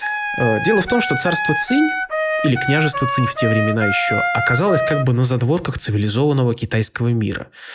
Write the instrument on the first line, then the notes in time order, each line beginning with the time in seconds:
trumpet
0.00 G#5
0.86 F#5
1.24 G#5
1.67 F#5
2.10 D#5
2.54 F#5
2.92 C#5
3.35 D#5
3.80 F5
4.66 D#5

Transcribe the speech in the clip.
Э, дело в том, что царство Цинь или княжество Цинь в те времена еще, оказалось как бы на задворках цивилизованного китайского мира.